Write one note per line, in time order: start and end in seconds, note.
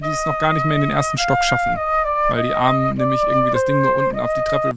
0.01 1.17 D#5
1.17 1.76 F5
1.76 2.04 D#5
2.04 2.34 D5
2.34 2.93 D#5
2.98 3.53 D5
3.53 4.12 C5
4.12 4.71 D#5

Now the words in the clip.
die es noch gar nicht mehr in den ersten Stock schaffen. Weil die Armen nämlich irgendwie das Ding nur unten auf die Treppe